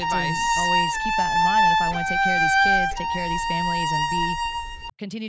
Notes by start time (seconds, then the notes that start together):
0.00 A#5
0.94 A5
1.93 G5
2.96 A#5